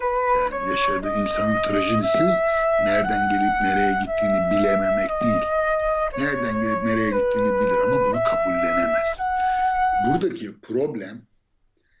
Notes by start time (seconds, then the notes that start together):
0.00 B4
0.50 C#5
1.02 D#5
2.01 E5
3.03 F#5
4.06 E5
5.08 D#5
6.12 C#5
7.11 B4
8.12 E5
9.16 F#5